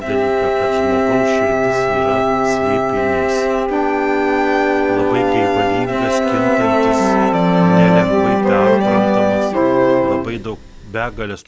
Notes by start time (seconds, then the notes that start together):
0.00 C4 G4 E5
1.49 C3
2.96 C4
3.67 B3 D4 G5
5.14 F5
5.86 C4 E5
6.23 B3
6.58 A3 A4
6.98 G3
7.32 F3 D5
8.06 G3 G4
8.40 B3 C5
8.62 A3
8.80 B3 D5
9.52 C3 E4 C5